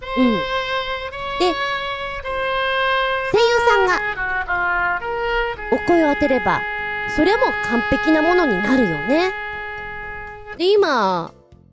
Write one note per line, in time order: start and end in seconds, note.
0.01 1.11 C5
1.11 2.22 C#5
2.23 3.34 C5
3.34 3.89 A#4
3.89 4.16 G#4
4.16 4.43 F#4
4.46 5.00 F4
5.00 5.56 A#4
5.57 10.57 G#4